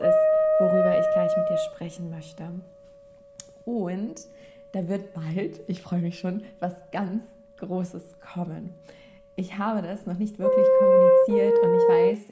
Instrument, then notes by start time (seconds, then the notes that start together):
horn
0.00 D#5
1.71 C#5
10.42 C5
11.29 A#4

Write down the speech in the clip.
ist, worüber ich gleich mit dir sprechen möchte. Und da wird bald, ich freue mich schon, was ganz Großes kommen. Ich habe das noch nicht wirklich kommuniziert und ich weiß,